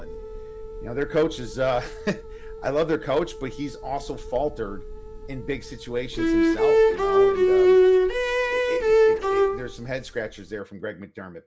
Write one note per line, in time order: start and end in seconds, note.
0.00 6.17 A4
6.17 6.55 E4
6.58 6.95 A4
6.97 7.35 G4
7.35 8.09 F#4
8.09 8.81 B4
8.81 9.18 A4
9.21 9.59 G4